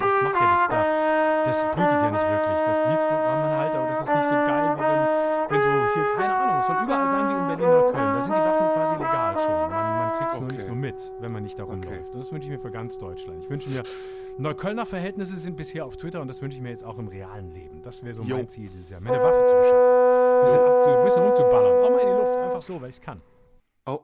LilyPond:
\new Staff \with { instrumentName = "trombone" } { \time 4/4 \tempo 4 = 85 g'8 f'8 dis'4. d'8 dis'4~ | dis'4.~ dis'16 d'4 dis'4 gis'16~ | gis'8. fis'4 cis'4 b8 cis'8 dis'16~ | dis'8. e'8 dis'8 e'4 fis'4~ fis'16~ |
fis'1~ | fis'1~ | fis'2. b4~ | b1 | }